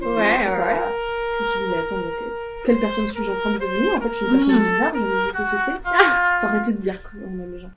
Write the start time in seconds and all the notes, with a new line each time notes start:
0.00 C5
0.44 A#4
2.67 C5
3.15 A#4
3.60 C5
4.00 A#4
4.48 A4
4.94 A#4
5.33 F#4
5.84 F4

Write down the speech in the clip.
Ouais, ouais, pas- Je me suis dit, mais attends, mais quelle personne suis-je en train de devenir? En fait, je suis une personne Mm. bizarre, j'aime les jeux de société. Ah. Faut arrêter de dire qu'on aime les gens.